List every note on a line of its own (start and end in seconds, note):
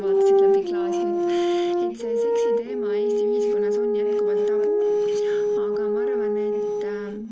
0.00 0.63 G4
0.63 1.95 F4
1.99 2.65 A#4
2.65 7.25 G#4